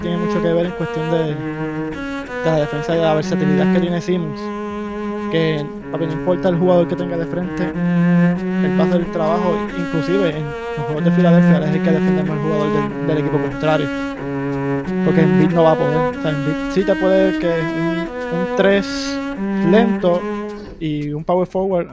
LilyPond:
\new Staff \with { instrumentName = "cello" } { \time 4/4 \tempo 4 = 93 gis4 ais4 dis4 cis'8 b8 | ais8 gis8 fis4 gis2~ | gis4 cis2~ cis8 dis8 | f4 fis4 gis4 cis'4 |
ais4 f4 fis4 gis4 | cis4 cis'4 cis4 fis4 | b4 cis'4 dis'4 e'4 | b4 cis'4 g4 gis4 | }